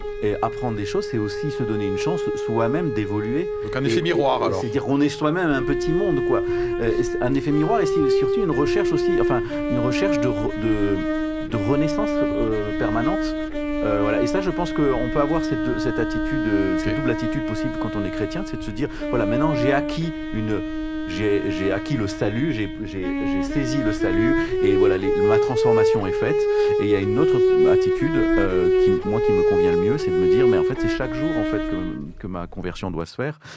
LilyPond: \new Staff \with { instrumentName = "viola" } { \time 4/4 \tempo 4 = 60 gis'1~ | gis'4. f'2 g'8~ | g'8 f'4 d'4 dis'4 d'8~ | d'8 dis'4 d'4 dis'4.~ |
dis'2. d'4 | dis'2. cis'8 dis'8 | e'8 fis'8 gis'8 a'8 gis'4 fis'4 | e'8 fis'8 gis'4 fis'8. e'16 dis'4 | }